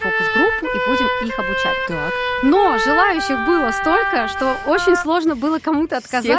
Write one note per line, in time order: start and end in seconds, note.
0.00 0.62 A4
0.63 1.26 B4
1.28 1.89 C5
1.89 2.53 B4
2.54 3.14 A4
3.14 4.72 G4
4.72 5.04 F4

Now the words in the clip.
фокус-группу и будем их обучать. Так. Но желающих было столько, что очень сложно было кому-то отказать.